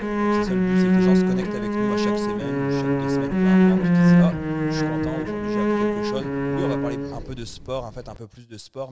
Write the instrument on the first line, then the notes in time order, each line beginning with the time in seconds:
cello
0.00 G#3
0.46 F#3
1.44 G#3
2.39 C#3
3.30 F#3
3.82 F3
4.30 D#3
5.25 G#3
6.20 C#3